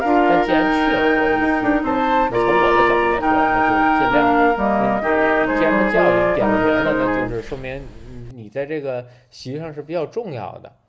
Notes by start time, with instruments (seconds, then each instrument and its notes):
0.00 bassoon D4, clarinet F4, oboe A#4, flute F5
0.46 bassoon D#4, clarinet D#4, flute G5
0.93 bassoon D#3
1.40 bassoon D#4
1.62 bassoon D4
1.82 bassoon C4, oboe C5, flute A5
2.30 bassoon A#3, clarinet F4, oboe D5, flute A#5
3.18 bassoon D#3, clarinet D#4, oboe A#4, flute G5
4.07 bassoon A#3, clarinet D4, flute F5
4.56 bassoon G3, clarinet A#3, flute D#5
5.02 bassoon D#3, clarinet D#4, oboe G4
5.46 bassoon G#3, oboe G#4, flute C5
5.69 bassoon G3
5.92 bassoon F3, clarinet F4, flute D5
6.38 bassoon G3, clarinet D#4, oboe A#4, flute D#5
6.61 bassoon D#3
6.84 bassoon G#3, flute C5
7.05 oboe G#4